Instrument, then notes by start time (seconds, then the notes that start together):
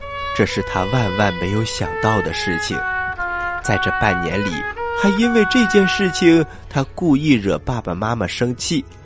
oboe
0.00 C#5
0.47 B4
1.83 A4
2.30 G#4
2.70 F#4
3.16 F4
3.63 F#4
4.30 B4
4.51 G#4
4.75 A#4
5.20 F#4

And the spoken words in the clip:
这是他万万没有想到的事情。在这半年里，还因为这件事情，他故意惹爸爸妈妈生气，